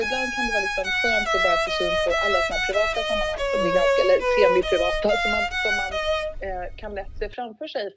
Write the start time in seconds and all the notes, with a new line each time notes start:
0.00 G#5
0.83 F#5
1.25 E5
1.67 D#5
2.10 E5
2.51 F#5
2.73 E5
2.94 D#5
3.38 C#5
4.19 B4
4.62 D#5
5.08 F5
5.50 F#5
5.91 D#5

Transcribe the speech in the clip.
Ibland kan det vara liksom skönt att bara få syn på alla såna privata sammanhang som mm. är ganska semi-privata som man, som man kan lätt se framför sig.